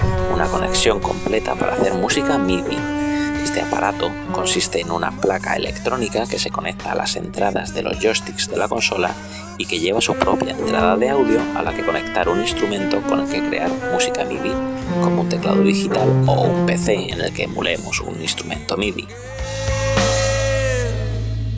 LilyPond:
\new Staff \with { instrumentName = "double bass" } { \time 4/4 \tempo 4 = 113 fis2. b4 | cis'4 d'2. | fis4 g2.~ | g1~ |
g2. c'4 | a4 d'4 e'4 f'8 e'8 | d'8 cis'8 d'8 c'8 b4 c'4 | f4 g4 c4 f4 | }